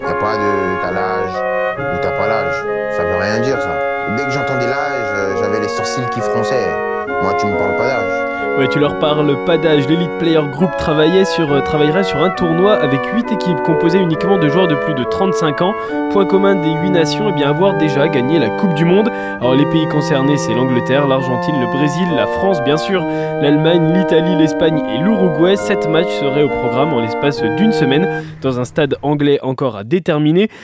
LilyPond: <<
  \new Staff \with { instrumentName = "trumpet" } { \time 4/4 \tempo 4 = 68 cis''4. dis''8 f''4 dis''4 | f''2 cis''4 dis''4 | f''2 fis''2 | gis''4 fis''8 e''8 d''4 b'4 |
d''4 cis''4 fis''2 | g''2 ais''2 | a''4. g''2~ g''8~ | g''4 f''2 g''4 | }
  \new Staff \with { instrumentName = "horn" } { \time 4/4 gis'4 ais'8 c''8 cis''4 c''4 | cis''2. c''8 ais'8 | gis'4 cis''8 b'8 ais'2 | cis''8 b'8 ais'4 b'4 fis'4 |
b'4 a'2. | b'2 c''2~ | c''4 d''4 ais'2 | c''2 ais'2 | }
  \new Staff \with { instrumentName = "trombone" } { \time 4/4 f'4 fis'4 gis'2~ | gis'2~ gis'8 fis'4. | f'8 dis'8 cis'2. | e'4 fis'2 d'4 |
e'2 d'2~ | d'2 g'2 | f'2 dis'2~ | dis'2 d'4 ais4 | }
  \new Staff \with { instrumentName = "tuba" } { \time 4/4 cis'4 fis4 cis4 gis4 | cis'2 ais4 gis4 | cis'8 b8 ais8 gis8 fis2 | cis'4 fis4 b4. a8 |
gis4 a4 d'4 d4 | g2 e2 | f4 ais4 dis4 dis'8 d'8 | c'8 ais8 gis4 ais4 dis4 | }
>>